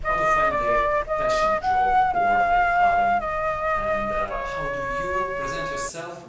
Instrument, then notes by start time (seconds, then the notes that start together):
flute
0.03 D#5
0.50 D5
1.07 D#5
1.60 F#5
2.13 F5
3.20 D#5
4.29 C#5